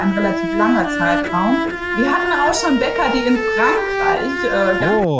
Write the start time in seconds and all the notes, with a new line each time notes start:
0.00 E4
0.83 D4
1.27 E4
1.70 F4
2.54 A#4
3.36 A4
3.77 G4
4.17 F4